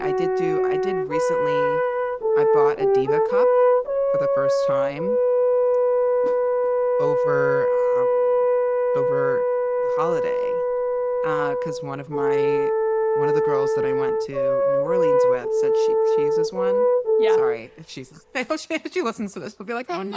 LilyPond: \new Staff \with { instrumentName = "horn" } { \time 4/4 \tempo 4 = 109 fis'2 b'2 | a'4 g'8 a'8 b'4 cis''4~ | cis''4 b'2.~ | b'1~ |
b'1~ | b'2 a'2~ | a'2 cis''4 b'4 | a'2 b'4 a'4 | }